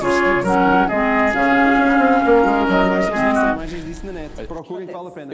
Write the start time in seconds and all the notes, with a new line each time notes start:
0.00 C#3 F4 G#4 C#5
0.43 F#3 C#4 A#4 F#5
0.87 G#3 C4 G#4 D#5
1.32 C#3 C#4 F5
1.78 C#4
1.98 C4
2.25 A#3 A#4
2.44 G#3
2.68 F#3 D#5
3.09 G#3 C4 G#4
3.34 F#4